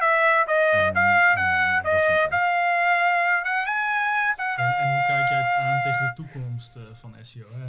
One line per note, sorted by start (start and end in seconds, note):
0.00 0.46 E5
0.47 0.93 D#5
0.94 1.36 F5
1.36 1.82 F#5
1.84 2.29 D#5
2.31 3.44 F5
3.44 3.66 F#5
3.66 4.34 G#5
4.38 4.57 F#5
4.57 6.17 F5